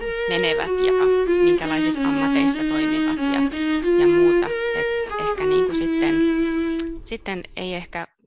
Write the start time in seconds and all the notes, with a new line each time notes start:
0.00 A#4
0.65 F#4
1.26 F4
1.63 D#4
1.94 C#4
2.54 D#4
3.17 C#4
3.52 D#4
3.82 F4
4.45 A#4
5.09 G#4
5.37 F#4
5.70 E4